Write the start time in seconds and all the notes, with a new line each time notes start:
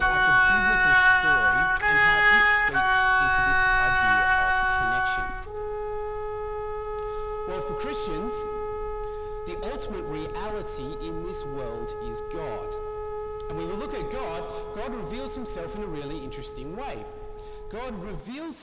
0.00 F#4
1.80 G#4
2.73 F#4
5.45 G#4